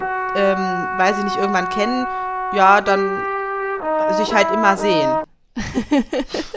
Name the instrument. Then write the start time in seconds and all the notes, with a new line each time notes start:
trombone
0.00 F#4
2.85 G4
3.81 D#4
4.30 E4
4.78 D#4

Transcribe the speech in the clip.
ähm, weiß ich nicht, irgendwann kennen, ja, dann sich halt immer sehen.